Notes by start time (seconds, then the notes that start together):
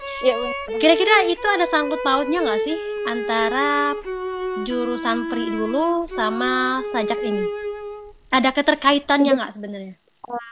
0.00 C#5
0.67 A4
1.36 B4
2.37 A4
2.68 G#4
4.04 F#4
4.69 E4
6.10 F#4
6.76 G#4